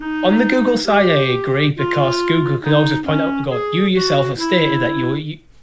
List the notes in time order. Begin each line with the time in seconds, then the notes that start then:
0.00 D#4
0.84 G4
1.76 F4
2.62 D#4
3.03 C#4
3.47 G#4
3.93 F#4
4.36 E4